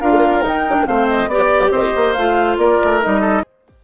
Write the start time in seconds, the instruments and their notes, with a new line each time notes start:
0.00 bassoon D4, clarinet F4, oboe A#4, flute F5
0.41 bassoon D#4, clarinet D#4, flute G5
0.68 clarinet D4
0.85 bassoon A3, clarinet C4, oboe C5, flute F5
1.08 flute D#5
1.27 bassoon B3, clarinet G4, flute D5, oboe D5
1.70 bassoon C4, oboe C5, flute D#5
1.96 bassoon A#3
2.13 bassoon A3, clarinet F4, flute F5
2.57 bassoon A#3, oboe A#4, flute D5
2.83 bassoon A3
3.01 bassoon G3, clarinet D#4, flute D#5
3.20 oboe A4